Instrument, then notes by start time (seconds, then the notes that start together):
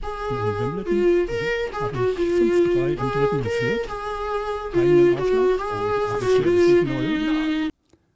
viola
0.02 G#4
0.86 F4
1.28 A#4
1.72 G#4
1.94 F#4
2.16 F4
2.97 G#4
3.44 A#4
3.88 G#4
4.73 F4
5.17 F#4
5.58 G#4
6.21 F#4
6.43 F4
6.85 D#4